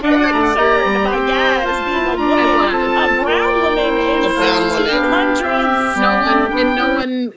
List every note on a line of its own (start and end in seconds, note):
0.00 0.27 D4
0.00 0.54 D4
0.00 1.09 D5
0.00 0.30 F#5
0.32 0.56 A3
0.32 0.41 A#5
0.41 0.55 F#5
0.56 0.83 A#3
0.56 1.61 G4
0.56 1.11 A#5
0.84 1.11 G3
1.09 1.63 C4
1.09 2.17 C5
1.09 1.65 G5
1.61 3.77 F4
1.61 1.90 F4
1.61 2.17 A5
1.91 2.17 E4
2.17 2.70 D4
2.17 2.71 D5
2.17 2.71 A#5
2.70 3.24 C4
2.70 3.25 A4
2.70 3.25 A5
3.25 4.33 A#3
3.25 3.77 D5
3.25 4.34 G5
3.77 4.87 E4
3.77 4.85 C5
4.34 4.89 A3
4.34 5.42 F5
4.87 5.42 B3
4.87 5.41 D4
4.87 7.03 G4
5.41 5.95 C4
5.41 5.96 E5
5.95 6.22 G3
5.95 6.23 B3
5.95 6.49 D5
6.23 6.51 A3
6.23 6.47 C4
6.47 6.77 B3
6.47 6.74 D4
6.47 7.03 G5
6.76 7.03 C#4
6.76 7.03 E4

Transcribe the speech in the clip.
feel very like- concerned about Yaz being a woman, was. a brown woman in A 1600s. No one and no one